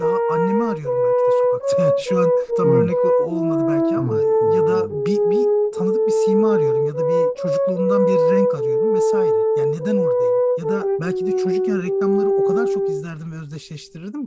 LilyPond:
\new Staff \with { instrumentName = "horn" } { \time 4/4 \tempo 4 = 147 ais'2 b'2 | cis''4 b'4 ais'4 b'4 | e'2 a'2 | gis'2 a'2~ |
a'4 b'4 cis''4 b'4~ | b'4 a'2. | b'2 a'8 g'8 fis'4~ | fis'4 g'2. | }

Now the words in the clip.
daha annemi arıyorum belki de sokakta. Yani şu an tam Hmm. örnek olmadı belki ama Hmm, ya da hmm. bir, bir tanıdık bir sima arıyorum ya da bir çocukluğumdan bir renk arıyorum vesaire. Yani neden oradayım? Ya da belki de çocukken reklamları o kadar çok izlerdim ve özdeşleştirirdim